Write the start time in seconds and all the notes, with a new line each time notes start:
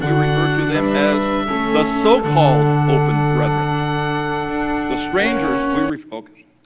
0.00 D3 D4 F#4 F#5
0.71 G3 B4 E5
1.44 C#4 A4
1.50 A3
2.23 D3 D4 F#5
4.46 D4
5.17 A#3 C#4 C#5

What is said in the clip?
We referred to them as the so called open brethren. The strangers, we ref- okay.